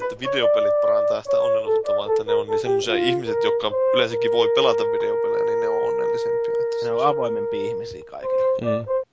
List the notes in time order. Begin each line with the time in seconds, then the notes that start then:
0.00 B4
0.23 C#5
0.41 D5
1.25 C#5
1.65 A4
1.84 D5
2.05 A4
2.26 A#4
2.47 A4
2.65 G4
2.87 F4
3.25 A#4
3.69 C5
4.10 A#4
8.21 C5
8.62 D5
8.86 C5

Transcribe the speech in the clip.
että videopelit parantaa sitä onnellisuutta, vaan että ne on niin semmoisia ihmiset, jotka yleensäkin voi pelata videopelejä, niin ne on onnellisempia. Että ne on avoimempia ihmisiä kaikille. Mm.